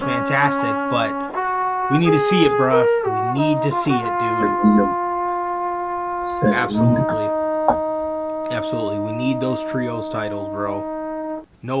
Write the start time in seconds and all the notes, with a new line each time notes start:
0.00 C#4
1.35 F#4
2.04 G#4
2.70 A#4
3.04 F#4
3.36 D#4
3.70 F4
3.89 F#4
4.03 F4
6.73 D#4